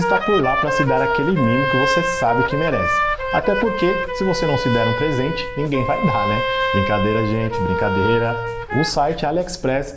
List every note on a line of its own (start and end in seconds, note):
0.00 0.20 A#4
0.20 0.42 D#5
0.42 0.65 D5
0.66 0.86 C5
0.86 1.31 A#4
1.35 2.26 C5
2.26 2.49 A#4
2.49 2.71 C5
2.71 3.17 D5
3.18 3.41 C5
3.43 3.64 B4
3.64 4.07 C5
4.07 5.67 B4
5.72 7.50 C5
7.50 8.65 A#4
8.68 8.91 G#4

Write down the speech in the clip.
estar por lá para se dar aquele mimo que você sabe que merece. Até porque, se você não se der um presente, ninguém vai dar, né? Brincadeira, gente, brincadeira. O site AliExpress